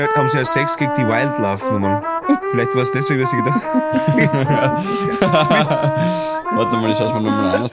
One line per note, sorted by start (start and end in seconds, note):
0.02 0.42 A4
0.43 0.79 E4
0.79 1.59 D4
1.60 1.80 C4
1.83 2.02 D4
2.02 2.22 E4
2.23 2.41 F#4
2.41 3.21 G4
3.21 3.61 F4
3.62 4.43 D#4
4.44 4.84 D4
4.84 5.23 G4
5.23 5.63 F4
5.66 6.44 D#4
6.44 6.83 F4
6.83 7.23 D#4
7.25 7.65 C#4